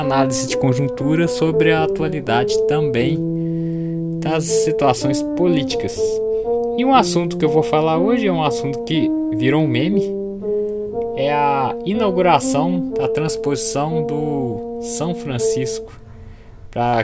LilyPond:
\new Staff \with { instrumentName = "tuba" } { \time 4/4 \tempo 4 = 121 c'4 b4 c'8 b8 a8 g8 | fis8 gis8 a4 e2~ | e4 a4 d'4 c'8 ais8 | a4 ais4 f4 ais4 |
c'4 ais4 dis'2 | g4 gis4 ais2 | b4 c'4 a2 | ais2. a4 | }